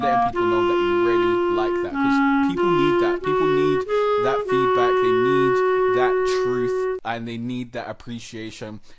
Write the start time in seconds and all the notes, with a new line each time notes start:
0.00 A#3
0.33 F4
1.90 C#4
2.54 F4
3.21 F#4
3.85 G#4
4.45 F#4